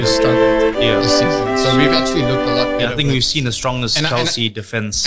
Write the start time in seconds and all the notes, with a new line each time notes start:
0.00 A3 E4 A4 C5
0.73 B3 D4 G4 D5
1.44 C4 E5
2.16 B3 D4 D5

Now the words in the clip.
who struggled Yeah. this season. So, we've actually looked a lot better. yeah, I think with- we've seen the strongest And I- and Chelsea defense.